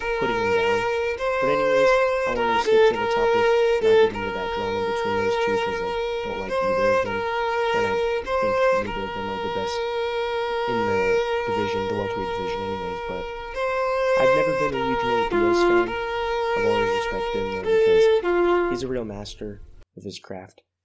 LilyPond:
\new Staff \with { instrumentName = "violin" } { \time 4/4 \tempo 4 = 102 ais'2 c''2 | ais'8 a'8 ais'4. a'8 ais'4~ | ais'2. c''4 | ais'2 c''4 ais'4~ |
ais'1~ | ais'2. c''4~ | c''4 ais'4 f'4 ais'4~ | ais'2 a'4 f'4 | }